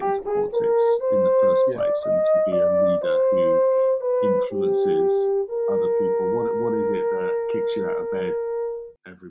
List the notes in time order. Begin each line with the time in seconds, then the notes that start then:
0.00 G4
0.25 G#4
0.53 A#4
1.00 C5
1.77 D5
2.02 D#5
2.51 D5
3.01 C5
4.00 B4
4.50 G4
5.48 A#4